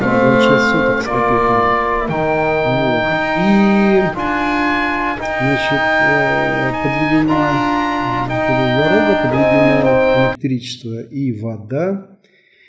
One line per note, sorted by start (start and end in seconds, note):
0.00 1.05 A3
0.00 1.05 C4
0.00 1.04 C5
0.00 1.03 F5
1.04 2.08 A#3
1.04 2.10 F4
1.04 9.31 A#4
1.04 2.08 D5
2.08 3.11 D#3
2.08 4.14 D#4
2.08 4.15 G5
3.11 4.14 D#4
4.14 5.18 D4
4.14 5.17 F4
4.14 5.21 G#5
5.17 7.24 D#4
5.17 7.26 D#4
5.17 6.72 G5
6.72 7.24 G#5
7.26 8.27 D4
7.26 8.28 F4
7.26 8.29 A#5
8.27 8.79 D#4
8.27 10.35 D#4
8.27 9.32 G5
8.80 9.31 D4
9.32 10.35 C4
9.32 9.82 D#5
9.32 9.84 G#5
9.82 10.34 C5
9.82 10.35 G5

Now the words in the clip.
А, 26 соток с копейками. Вот. И, значит, э, подведено Э, туда дорога, подведено электричество и вода.